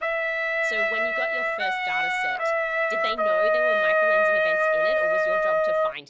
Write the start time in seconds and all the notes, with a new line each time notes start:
0.01 E5
1.59 F#5
2.39 E5
3.17 D#5